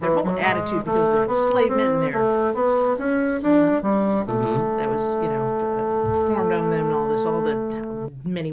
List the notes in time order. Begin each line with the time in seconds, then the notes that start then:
0.01 E3
0.23 F#3
0.40 G#3
0.85 A3
1.27 B3
1.68 C4
2.12 A3
2.54 B3
2.98 C#4
3.42 D4
3.82 G3
4.26 A3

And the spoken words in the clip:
their whole attitude because of their enslavement and their psionics that was, you know, uh, performed on them and all this, all the many